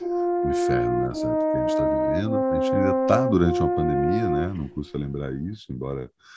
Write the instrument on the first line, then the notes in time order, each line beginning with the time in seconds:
horn
0.00 F4
1.12 D#4
2.23 C4
3.38 F4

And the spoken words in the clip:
O inferno nessa época que a gente está vivendo. A gente ainda está durante uma pandemia, né? Não custa lembrar isso, embora